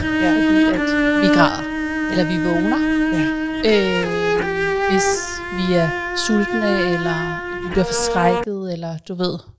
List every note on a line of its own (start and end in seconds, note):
0.00 0.73 D#4
0.77 1.47 D4
1.47 3.67 D#4
3.69 4.03 A#4
4.03 4.40 G#4
4.42 5.15 G4
5.15 7.71 F4
7.74 8.44 A#3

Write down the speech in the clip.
Ja. fordi at vi græder, ja. eller vi vågner. Ja. Øh, hvis vi er sultne, eller vi bliver forskrækket, eller du ved,